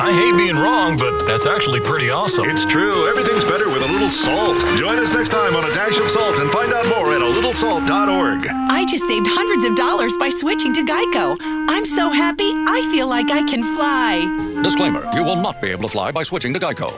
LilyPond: \new Staff \with { instrumentName = "clarinet" } { \time 4/4 \tempo 4 = 124 f'4 dis'4 gis'2~ | gis'8 fis'16 f'16 dis'4 gis'2 | cis'8 dis'8 f'4 dis'4 ais'4 | gis'2 ais'8 f'4 dis'8 |
cis'4. c'4 f'4.~ | f'4. dis'4 f'4 dis'8~ | dis'8 d'4 dis'4. d'4 | dis'2 d'4 ais4 | }